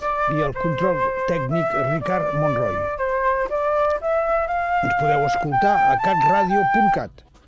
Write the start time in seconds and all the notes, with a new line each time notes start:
0.00 D5
0.54 C5
1.49 E5
2.00 D5
2.97 C5
3.49 D5
4.01 E5
4.47 F5
5.50 G5
5.98 A5
6.48 G5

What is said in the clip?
i el control tècnic Ricard Monroy. Ens podeu escoltar a catradio.cat.